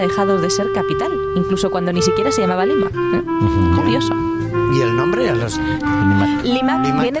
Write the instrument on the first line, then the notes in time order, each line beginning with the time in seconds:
clarinet
0.00 G4
1.94 A4
2.57 G4
2.93 F4
3.23 E4
4.50 F4
5.47 D#4
5.78 D4
6.46 C4